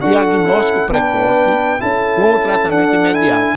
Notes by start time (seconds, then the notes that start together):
0.00 D4 F#4 A4 F#5
0.44 C#4 E4
0.89 B3 D4 B4 G5
1.79 C#4 E4 A4 A5
2.68 D4 F#5
3.12 E4 G#5